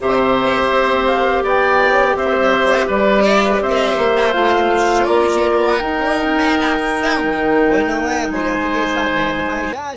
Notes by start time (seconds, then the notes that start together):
0.00 C3 G4 C5 E5
0.70 C4
1.06 F5
1.43 B3 D5 G5
2.15 C4 C5 E5
2.87 G3 B4 D5
3.25 D5
3.44 B4
3.60 C4 C5 E5
3.97 A#3
4.33 A3 F4 F5
5.05 A#3 A#4 D5
5.77 D#4 G5
7.23 D#3
8.30 G#3 C5 G#5